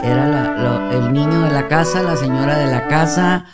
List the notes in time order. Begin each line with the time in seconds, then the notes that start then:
0.00 D4 A4 F#5
0.32 E5
0.56 G3 B4
1.14 A3 C#4 C#5
1.69 B3 F#4 B4 D5
2.24 C#4 E4 A4 E5
2.81 D4 F#5
3.07 C#4